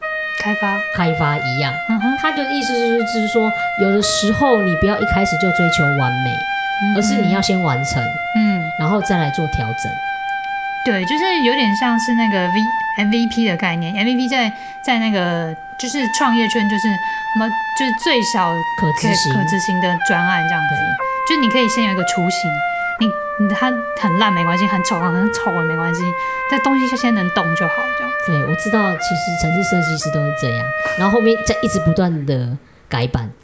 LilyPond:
\new Staff \with { instrumentName = "trumpet" } { \time 4/4 \tempo 4 = 60 dis''4 f''4 g''4 f''4 | dis''4 f''4 g''4 f''4~ | f''4 g''2 a''4~ | a''4 g''2. |
a''2 ais''4 a''4 | g''4 c''4 f''4 d''4 | c''4 ais'4 c''4 d''4~ | d''8 dis''8 f''4 dis''2 | }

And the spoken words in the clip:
开发开发一样。嗯哼。他的意思就是，就是说，有的时候你不要一开始就追求完美，而是你要先完成，嗯，然后再来做调整。对，就是有点像是那个 V MVP 的概念，MVP 在在那个就是创业圈，就是什 么就是最小可执可执行的专案这样子，就你可以先有一个雏形，你你它很烂没关系，很丑很丑也没关系，这东西就先能动就好，这样。对，我知道，其实城市设计师都是这样，然后后面在一直不断的改版。